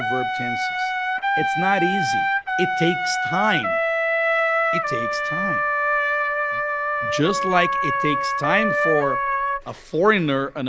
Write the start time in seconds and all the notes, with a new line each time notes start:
0.00 F#5
1.22 G5
2.45 F#5
3.62 E5
4.82 D5
7.23 C#5
8.42 D5
9.01 C#5